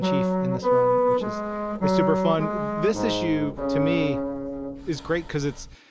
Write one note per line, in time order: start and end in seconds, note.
0.00 0.59 F#3
0.61 1.20 B3
1.20 1.79 G#3
1.80 2.37 F#3
2.37 2.93 G#3
2.93 3.52 G#2
3.56 4.74 C#3